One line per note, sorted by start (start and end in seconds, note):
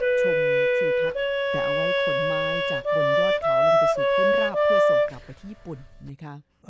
0.00 1.12 B4
1.14 2.82 C#5
2.84 3.40 D5
3.41 3.95 E5
3.95 4.51 C#5
4.53 5.09 D5